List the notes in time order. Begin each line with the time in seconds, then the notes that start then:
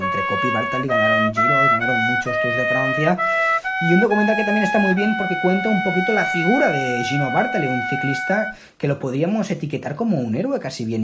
0.00 C#5
0.88 D#5
1.35 E5
1.79 F#5
2.25 D#5
3.16 E5
3.63 F#5
4.09 G#5
4.96 F#5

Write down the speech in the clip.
Entre Coppi y Bartali ganaron Giro, ganaron muchos Tours de Francia. Y un documental que también está muy bien porque cuenta un poquito la figura de Gino Bartali, un ciclista que lo podríamos etiquetar como un héroe casi bien.